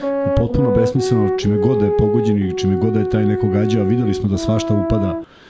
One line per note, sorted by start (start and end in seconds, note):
0.00 0.46 C#4
0.48 0.94 B3
0.94 1.42 F#4
1.42 2.37 G#4
2.40 4.29 F#4
4.29 5.24 E4